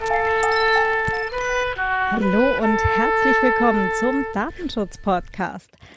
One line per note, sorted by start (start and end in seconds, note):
0.00 1.31 A4
1.31 1.75 B4
1.76 2.20 F#4
2.21 2.61 B4
2.61 4.38 A4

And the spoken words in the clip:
Hallo und herzlich willkommen zum Datenschutz-Podcast.